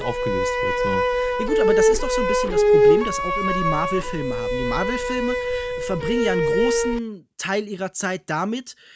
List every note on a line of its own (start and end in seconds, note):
0.00 1.48 B4
1.48 1.98 A4
1.98 2.48 B4
2.51 3.00 G#4
3.00 4.00 C#5
4.01 6.00 B4
6.00 6.99 A#4